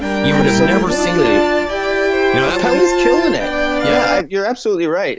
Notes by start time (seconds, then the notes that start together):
0.00 G3 D4 A#4 G5
0.44 E4
0.84 D4 F4 D5 A5
1.67 E4 G4 G5
2.11 C5
2.53 F4 A5
3.38 B3 D4 D5 G5
3.80 F5